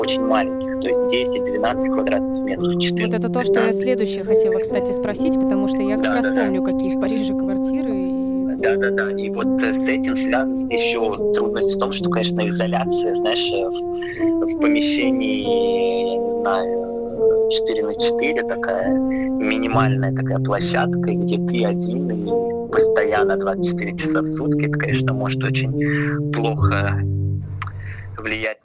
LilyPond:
\new Staff \with { instrumentName = "tuba" } { \time 4/4 \tempo 4 = 70 c'4 b4 c'4 f4 | g4 a8 b8 c'2~ | c'2 g4 c'4~ | c'8 ais8 gis8 g8 f4 f'4~ |
f'8 e'8 d'8 c'8 ais2 | a4 ais4 c'4 c4 | f2 ais8 a8 g8 f8 | dis8 d8 c4 d4 g,4 | }